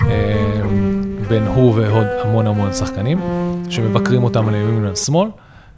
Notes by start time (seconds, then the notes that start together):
0.01 A#3
0.31 A3
0.66 G3
1.25 C4
1.91 B3
2.53 C4
3.16 F3
3.77 G3
4.43 G#3